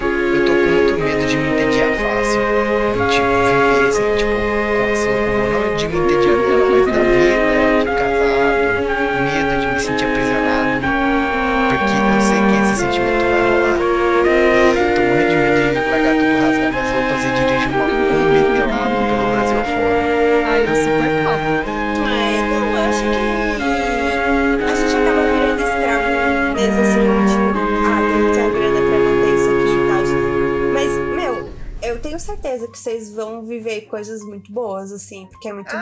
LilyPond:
<<
  \new Staff \with { instrumentName = "trumpet" } { \time 4/4 \tempo 4 = 61 cis''4 dis''2 f''4 | dis''2 cis''4 dis''4 | f''4 g''4 gis''4 g''4~ | g''4 f''4 cis''8 dis''8 f''4 |
g''4 gis''4 g''4 f''4~ | f''4 g''4 gis''2 | f''4 fis''4 f''4 dis''8 cis''8 | c''4 cis''2. | }
  \new Staff \with { instrumentName = "viola" } { \time 4/4 gis'4. ais'8 c''4 cis''4 | c''2 ais'4 gis'4~ | gis'2. cis''4~ | cis''4 c''4 ais'2~ |
ais'4 c''4 g'4 c''4 | ais'2 c''2 | gis'2. ais'4 | gis'1 | }
  \new Staff \with { instrumentName = "viola" } { \time 4/4 f'4 dis'4 gis'2~ | gis'2 f'8 fis'8 f'8 dis'8 | cis'2 dis'4 cis'8 c'8 | ais4 f'2. |
dis'1 | d'4 dis'2. | cis'4 dis'4 cis'4 ais4 | dis'4 f'2. | }
  \new Staff \with { instrumentName = "cello" } { \time 4/4 cis'4 c'4 gis4 cis'4 | gis2 ais4 c'4 | cis'2 c'4 ais4 | g4 a4 ais8 c'8 d'4 |
dis'4 c'4 ais4 gis4 | ais4 dis4 gis2 | cis'4 c'4 cis'4 g4 | gis4 cis2. | }
>>